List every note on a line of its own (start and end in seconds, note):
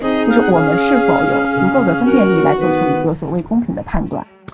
0.00 0.50 C4
0.00 0.51 D#4
0.00 2.04 G#4
0.00 0.26 D#5
0.28 0.40 F5
0.40 0.53 F#5
0.50 1.52 C#4
0.50 2.56 C#4
0.50 2.04 F5
1.56 2.07 C#3
2.04 2.56 F#3
2.04 3.06 F#4
2.04 2.55 A#4
2.56 3.07 D#3
2.56 3.09 B3
2.56 3.08 B4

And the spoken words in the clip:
就是我们是否有足够的分辨力来做出一个所谓公平的判断？